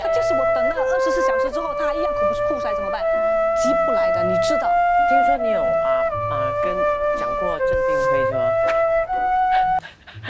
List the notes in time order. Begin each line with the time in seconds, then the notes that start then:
0.00 E5
0.75 C5
1.51 D5
2.96 E5
4.62 F5
5.37 E5
6.09 D5
7.58 C5
8.31 E5
9.06 F#5